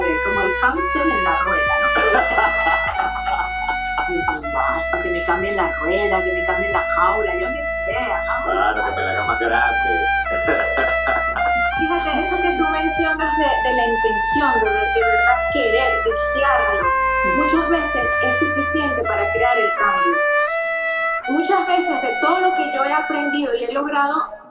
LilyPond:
\new Staff \with { instrumentName = "trumpet" } { \time 4/4 \tempo 4 = 82 b'4 cis''4 d''4 e''4 | fis''2 e''2~ | e''1 | fis''4 g''4 e''4. f''8 |
g''2 a''2 | g''8 f''8 e''4 d''4 c''4 | d''2 e''4 cis''8 d''8 | e''4 fis''2. | }